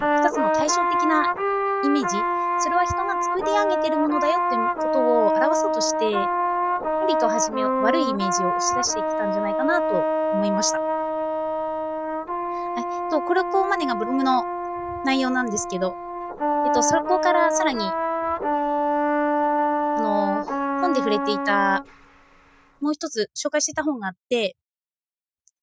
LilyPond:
\new Staff \with { instrumentName = "trombone" } { \time 4/4 \tempo 4 = 88 d'8 dis'8 f'4 g'4 f'4~ | f'4 dis'4 f'4 dis'4~ | dis'4 f'4 dis'4 c'4 | f'4 dis'2.~ |
dis'2 f'2~ | f'1 | d'4 dis'4 e'4 d'4~ | d'2 cis'2 | }